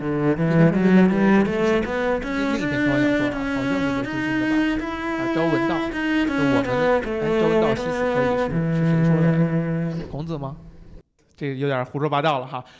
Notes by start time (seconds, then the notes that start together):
0.00 D3
0.37 E3
0.73 F#3
1.10 G3
1.45 A3
1.85 B3
2.23 C#4
2.59 D4
3.32 C#4
4.04 D#4
4.79 E4
5.92 D#4
6.28 C#4
6.65 B3
7.04 A3
7.76 B3
8.51 E3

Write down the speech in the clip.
理科生真的不会这么去想吗？因另一篇科幻小说啊，好像是刘慈欣的吧？呃，朝闻道，就是我们哎，朝闻道，夕死可以是是谁说的来着？孔子吗？这个有点胡说八道了哈。